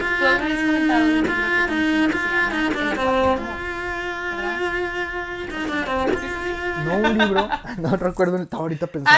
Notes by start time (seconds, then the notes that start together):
0.00 F4
0.39 D#4
1.27 F4
1.68 D#4
2.12 F4
2.51 D#4
2.74 D4
2.95 C4
3.37 F4
5.50 D#4
5.68 D4
5.86 C4
6.14 F4